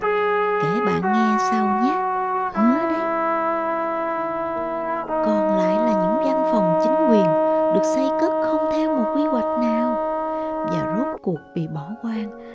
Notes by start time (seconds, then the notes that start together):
0.01 G#4
1.02 F#4
2.54 E4
5.07 D#4